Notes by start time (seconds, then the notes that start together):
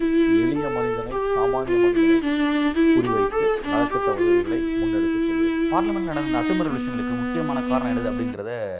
0.00 E4
0.55 A4
1.10 G4
1.67 F4
1.94 E4
2.21 D4
2.74 E4
3.05 G4
3.31 A4
3.64 D4
3.90 G4
4.17 F4
4.45 E4
6.11 D#4
6.69 B3